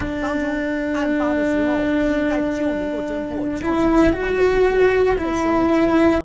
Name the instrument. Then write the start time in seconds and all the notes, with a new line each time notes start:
cello
0.00 D4
3.62 E4
4.12 F#4
5.18 E4